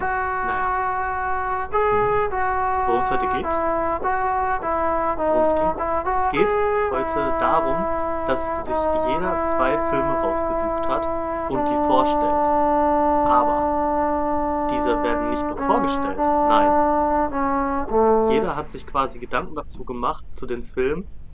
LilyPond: \new Staff \with { instrumentName = "trombone" } { \time 4/4 \tempo 4 = 104 fis'2. gis'4 | fis'2 e'4 fis'4 | e'4 dis'4 e'8 fis'8 gis'4 | e'2. dis'4 |
e'1 | d'1~ | d'2. cis'4 | d'2 cis'4 a4 | }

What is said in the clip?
Naja, Genau. worum es heute geht? Worum es geht? Es geht heute darum, dass sich jeder zwei Filme rausgesucht hat und die vorstellt. Aber diese werden nicht nur vorgestellt, nein. Jeder hat sich quasi Gedanken dazu gemacht zu den Filmen,